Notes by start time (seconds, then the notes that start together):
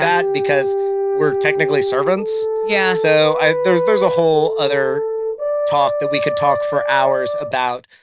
0.00 G4
2.16 A4
3.19 B4
4.31 A4
5.38 D5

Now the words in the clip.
that because we're technically servants Yeah. so I, there's there's a whole other talk that we could talk for hours about